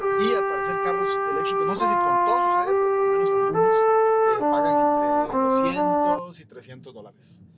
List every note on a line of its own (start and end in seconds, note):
0.00 1.76 G4
1.79 2.66 F4
2.66 3.54 G4
3.54 4.39 A4
4.39 5.27 D4
5.31 5.74 C4
5.74 6.18 D4